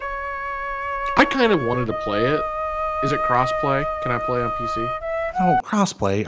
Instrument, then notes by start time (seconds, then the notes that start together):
flute
0.00 C#5
1.88 D#5
5.01 E5
5.33 F#5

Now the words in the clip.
I kind of wanted to play it. Is it crossplay? Can I play on PC? No, crossplay.